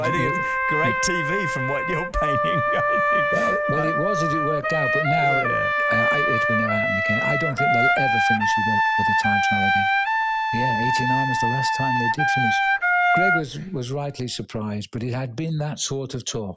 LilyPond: \new Staff \with { instrumentName = "trumpet" } { \time 4/4 \tempo 4 = 143 c''1~ | c''4 d''2.~ | d''2. dis''4 | f''4 d''2. |
e''2 f''4 g''4 | a''2 g''2 | a''1~ | a''4 g''4. f''4. | }